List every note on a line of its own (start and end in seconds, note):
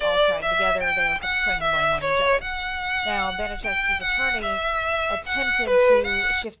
0.00 0.40 D5
0.42 0.79 E5
0.79 1.20 G5
1.22 1.60 F#5
1.60 2.00 E5
2.00 2.41 C#5
2.41 3.61 F#5
3.63 4.00 G5
4.00 4.40 F#5
4.42 5.22 E5
5.26 5.66 F#5
5.66 6.03 B4
6.03 6.44 F#5